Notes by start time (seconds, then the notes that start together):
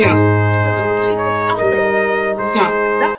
0.00 G#2 D#4 G#4 C5
0.77 G#3
1.16 C#5
1.56 G3 A#4 D#5
2.37 G#3 G#4 C5